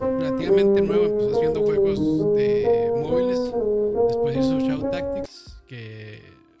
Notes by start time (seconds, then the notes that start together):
0.00 C4
0.47 G3
0.87 G#3
1.33 A#3
1.54 G#3
1.74 G3
1.96 D#3
2.18 G#3
2.63 A#3
3.09 B3
3.51 A#3
3.59 G#3
3.94 A#3
4.34 C4
4.81 C#4